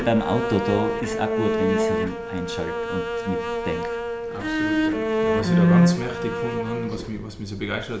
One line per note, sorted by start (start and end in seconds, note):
0.00 1.03 A#3
1.04 2.07 A3
2.07 4.40 A#3
4.41 4.92 D#4
4.92 5.43 A3
5.44 5.95 F3
5.95 6.99 A#3